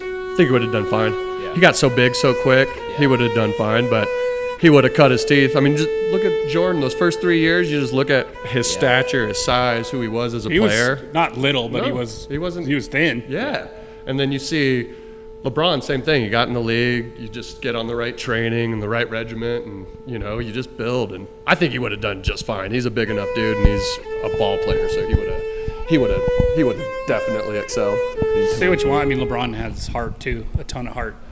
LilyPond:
\new Staff \with { instrumentName = "violin" } { \time 4/4 \tempo 4 = 65 fis'2 b'4 ais'4 | b'4 a'2.~ | a'4 b'2 a'4~ | a'1~ |
a'1~ | a'1~ | a'4 b'4 a'2 | b'4 c''4 b'8 a'8 gis'4 | }